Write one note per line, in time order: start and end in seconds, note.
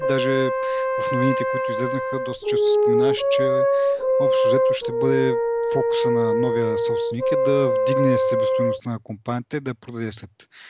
0.00 2.39 C5
2.42 3.17 G#4
3.17 3.97 C#5
3.99 4.79 C5
4.81 7.19 A#4
7.19 8.79 C5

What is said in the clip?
Даже в новините, които излезнаха, доста често споменаваш, че общо взето ще бъде фокуса на новия собственик е да вдигне себестоеността на компанията и да я продаде след